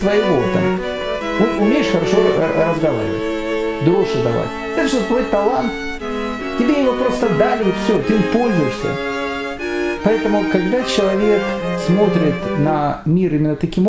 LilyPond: <<
  \new Staff \with { instrumentName = "violin" } { \time 4/4 \tempo 4 = 150 d''4 cis''4 d''4 e''4 | cis''4 d''4 b'4 cis''4~ | cis''2 e''2~ | e''2 fis''4 e''4~ |
e''4 dis''4 e''4 dis''4 | gis''2 f''2 | gis''4 g''2 dis''4 | f''4 dis''8 d''2~ d''8 | }
  \new Staff \with { instrumentName = "violin" } { \time 4/4 b'4. ais'8 b'2 | a'2 b'4 a'4~ | a'1~ | a'2. gis'4 |
fis'2 gis'4 ais'4 | gis'4 c''4 cis''2 | ais'2. c''4~ | c''2. b'4 | }
  \new Staff \with { instrumentName = "viola" } { \time 4/4 fis'2. e'4~ | e'4 fis'4 e'2~ | e'2 cis'2~ | cis'2. b4 |
cis'4 b2 ais4 | dis'4 gis'2. | f'4 dis'2 g'4 | f'8 g'8 gis'2 g'8 f'8 | }
  \new Staff \with { instrumentName = "cello" } { \time 4/4 b4 fis4 b8 a8 gis4 | a8 g8 fis4 gis4 a4~ | a1~ | a2. gis4 |
ais4 b4 gis4 g4 | c'4 gis4 cis'2 | d'4 dis'2 c'8 ais8 | gis8 g8 f8 dis8 f4 g4 | }
>>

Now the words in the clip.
твоего там? Умеешь хорошо разговаривать, дрожжи давать. Это что, твой талант? Тебе его просто дали и все, ты им пользуешься. Поэтому, когда человек смотрит на мир именно таким